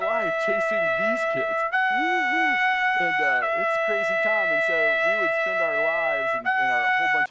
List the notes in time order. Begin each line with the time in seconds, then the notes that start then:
0.00 E5
1.71 F#5
3.41 E5
6.44 F#5